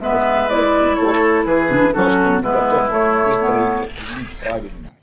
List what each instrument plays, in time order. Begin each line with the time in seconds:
0.00 bassoon G#3, clarinet B3, oboe B4, flute E5
0.49 clarinet E4, flute D5
0.94 bassoon A3, oboe A4, flute C#5
1.45 bassoon E3, oboe G#4, flute B4
1.67 clarinet D4
1.92 bassoon F#3, clarinet C#4, oboe F#4, flute A4
2.40 bassoon G#3, clarinet B3, oboe E4, flute B4
2.89 bassoon A3, clarinet A3, flute C#5
3.39 clarinet B3